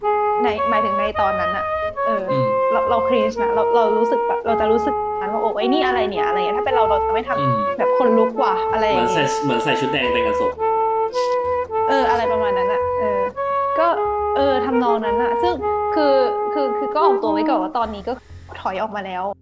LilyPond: \new Staff \with { instrumentName = "saxophone" } { \time 4/4 \tempo 4 = 108 gis'4 cis''4 dis''4. cis''8 | c''2 ais'2 | gis'2 fis'4 gis'4 | a'4 cis''4 b'4 a'4~ |
a'2 b'4 a'4 | b'4 a'4 b'2 | cis''4 gis'4. ais'16 gis'16 ais'4 | gis'2~ gis'8 g'8 dis'4 | }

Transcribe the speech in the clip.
ในหมายถึงในตอนนั้นอะ เออออืมเราเรา cringe นะเราเรารู้สึกแบบเราจะรู้สึกนั้นว่าโอ้ไอ้นี่อะไรเนี่ยอะไรเงี้ยถ้าเป็นเราเราจะไม่ทำอืมแบบขนลุกว่ะอะไรอย่างใส่เงี้ยเหมือนใส่เหมือนใส่ชุดแดงไปงานศพ เออ อะไรประมาณนั้นอะเออก็เออทำนองนั้นอะซึ่งคือคือคือก็ออกตัวไว้ก่อนว่าตอนนี้ก็ถอยออกมาแล้ว